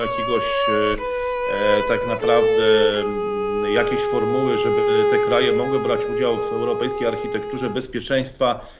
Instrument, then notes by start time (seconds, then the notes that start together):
violin
0.00 C#5
0.98 B4
2.20 A4
2.95 G#4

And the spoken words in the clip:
jakiegoś e, tak naprawdę mm, jakieś formuły, żeby te kraje mogły brać udział w europejskiej architekturze bezpieczeństwa,